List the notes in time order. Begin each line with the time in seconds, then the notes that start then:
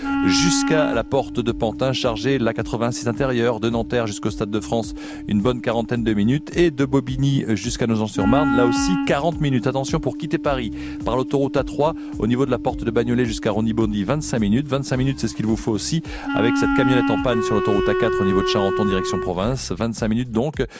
0.00 C#4
0.97 D4
8.14 C#4
9.13 D4
16.25 C#4
17.28 F#4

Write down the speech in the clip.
jusqu'à la porte de Pantin. Charger la 86 intérieure de Nanterre jusqu'au Stade de France. Une bonne quarantaine de minutes. Et de Bobigny jusqu'à Nogent-sur-Marne. Là aussi, 40 minutes. Attention pour quitter Paris par l'autoroute A3 au niveau de la porte de Bagnolet jusqu'à Rondy-Bondy, 25 minutes. 25 minutes, c'est ce qu'il vous faut aussi avec cette camionnette en panne sur l'autoroute A4 au niveau de Charenton direction province. 25 minutes donc